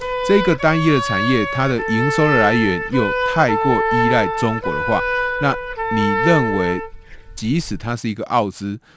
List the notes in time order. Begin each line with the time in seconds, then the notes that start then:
0.00 B4
0.58 C#5
1.76 A4
2.92 B4
3.47 A4
4.62 B4
5.76 A4